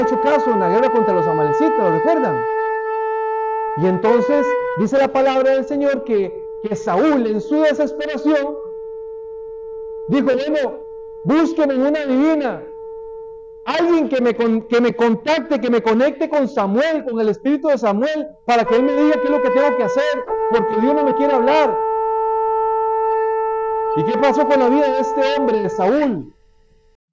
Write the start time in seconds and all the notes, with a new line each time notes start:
0.00 A4
4.04 B4
4.86 A4
18.64 B4
20.27 A4